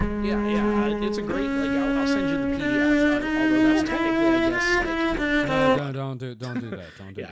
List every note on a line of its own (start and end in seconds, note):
0.00 1.29 G#3
1.32 2.60 C#4
2.60 3.21 D4
3.21 3.85 D#4
3.87 4.51 E4
4.51 4.84 F4
4.84 5.16 E4
5.17 5.47 D4
5.47 5.79 C4